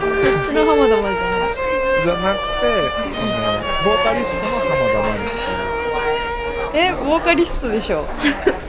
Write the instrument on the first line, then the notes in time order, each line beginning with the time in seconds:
violin
0.00 G4
0.53 A4
1.03 A#4
1.55 C5
2.07 D5
3.13 D#5
3.61 C#5
4.14 C5
5.14 A#4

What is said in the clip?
そっちの浜田真理じゃない。じゃなくてそのボーカリストの浜田真理えボーカリストでしょ